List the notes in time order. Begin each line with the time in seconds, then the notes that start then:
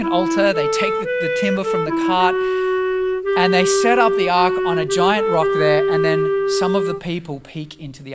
0.00 E4
0.51 A4
1.04 B4
1.62 A4
1.87 E4
2.16 F#4
3.23 G4
4.33 F#4
4.86 G4
5.14 A4
5.40 G4